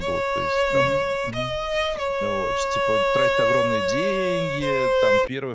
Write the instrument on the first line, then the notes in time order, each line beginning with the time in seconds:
violin
0.00 C#5
1.33 D#5
1.98 C#5
4.60 C5